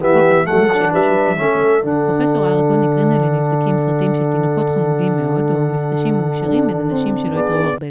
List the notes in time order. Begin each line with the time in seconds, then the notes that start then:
0.00 E3 B3 G4 E5
0.44 F#3 A3 A4 F#5
0.73 D4
0.92 G3 B4 E5
1.37 A3 C#4 A4
1.81 D3 D4 F#5
6.45 D4
6.90 C4
7.32 B3 G#4 D5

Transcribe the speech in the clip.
הוא כל כך חמוד שהם לא שולטים בזה. פרופסור ארגון הקרינה לנבדקים סרטים של תינוקות חמודים מאוד, או מפגשים מאושרים בין אנשים שלא התראו הרבה